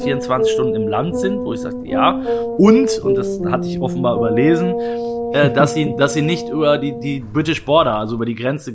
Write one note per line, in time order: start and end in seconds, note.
0.00 0.35 B3
0.35 1.11 A3
1.11 1.87 B3
1.90 2.24 C4
2.24 2.62 A#3
2.63 3.01 A3
3.03 3.39 G3
3.39 4.13 F3
4.13 7.16 A#3